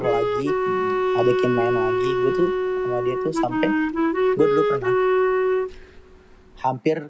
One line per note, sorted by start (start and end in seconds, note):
0.00 0.43 G#4
0.44 3.33 F#4
3.33 3.43 E4
3.48 3.91 D#4
3.92 4.13 E4
4.13 4.34 F#4
4.36 4.79 G#4
4.80 5.67 F#4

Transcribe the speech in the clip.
lagi Hmm. ngajakin main lagi gue tuh sama dia tuh sampai gue dulu pernah hampir